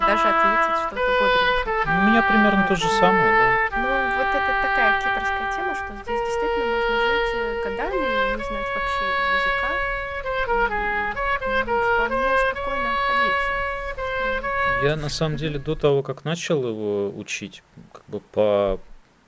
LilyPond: \new Staff \with { instrumentName = "oboe" } { \time 4/4 \tempo 4 = 129 e'2 b'4. a'8 | g'2 a'2 | g'1~ | g'4 ais'2.~ |
ais'4 c''4 cis''2~ | cis''2 c''8 ais'8 gis'4 | cis''8 c''8 ais'4 c''4 cis''4~ | cis''2 c''4 cis''4 | }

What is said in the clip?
даже ответить что-то бодренько. Ну, у меня примерно то же самое, да. Ну, вот это такая кипрская тема, что здесь действительно можно жить э, годами и не знать вообще языка, и вполне спокойно обходиться. Я на самом деле до того, как начал его учить, как бы по,